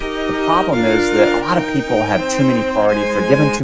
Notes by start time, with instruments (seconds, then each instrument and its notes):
0.00 cello D#4, viola G4, violin A#4 D#5
0.72 cello D4, viola F4, violin F5
1.42 viola D#4, cello D#4, violin G5
2.16 cello C4, violin C5
2.88 cello G#3, violin G#5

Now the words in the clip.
The problem is that a lot of people have too many priorities, they're given too